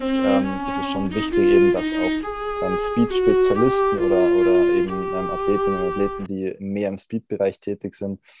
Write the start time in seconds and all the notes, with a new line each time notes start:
0.00 C4
0.43 C#4
1.10 D#4
1.31 F4
1.77 D#4
2.22 G#4
3.10 F#4
3.55 G4
3.98 F4
4.88 G4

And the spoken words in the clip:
ähm, ist es schon wichtig eben, dass auch ähm, Speed-Spezialisten oder, oder eben ähm, Athletinnen und Athleten, die mehr im Speed-Bereich tätig sind,